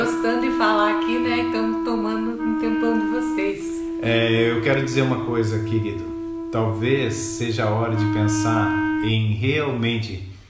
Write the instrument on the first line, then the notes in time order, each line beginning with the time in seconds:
clarinet
0.00 E4
2.34 D#4
3.52 E4
7.93 D#4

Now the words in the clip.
Estamos gostando de falar aqui, né? Estamos tomando um tempão de vocês. É, eu quero dizer uma coisa, querido. Talvez seja a hora de pensar em realmente